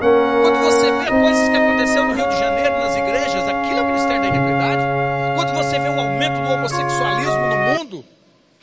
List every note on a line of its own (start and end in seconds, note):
0.00 1.07 A#3
0.00 1.07 C#4
0.00 1.07 A#4
0.00 1.06 F#5
1.06 2.14 C4
1.06 2.14 D#4
1.06 7.77 G#4
1.06 2.14 D#5
2.14 4.28 C#4
2.14 6.71 C#4
2.14 6.70 F5
4.30 7.77 C#3
6.70 7.24 F4
6.70 7.24 C#5
7.24 7.77 F#4
7.24 7.77 D#5